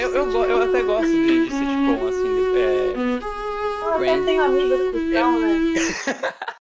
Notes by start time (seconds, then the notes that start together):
0.00 F#4
0.98 E4
1.49 C#4
1.97 F#4
2.94 B3
3.21 G#4
3.94 F#4
4.93 E4